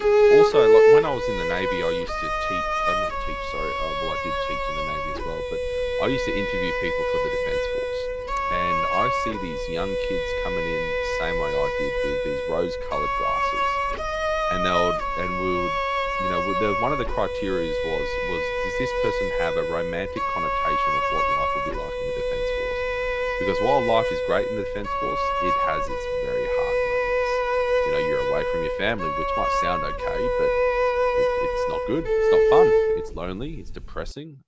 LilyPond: \new Staff \with { instrumentName = "viola" } { \time 4/4 \tempo 4 = 58 gis'8 a'8 b'4 dis''4 cis''4~ | cis''4 b'2. | cis''4 b'2.~ | b'8 cis''4 dis''4 cis''4.~ |
cis''8 b'2. cis''8~ | cis''4 b'2. | cis''4 b'2. | cis''4 b'2 a'4 | }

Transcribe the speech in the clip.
also like when I was in the Navy, I used to teach, uh, not teach, sorry. Uh, well, I did teach in the Navy as well, but I used to interview people for the Defense Force. And I see these young kids coming in the same way I did with these rose colored glasses. And they'll, and we would you know, the one of the criteria was was does this person have a romantic connotation of what life will be like in the defense force? Because while life is great in the defense force, it has its very hard moments. You know, you're away from your family, which might sound okay, but it, it's not good. It's not fun. It's lonely. It's depressing.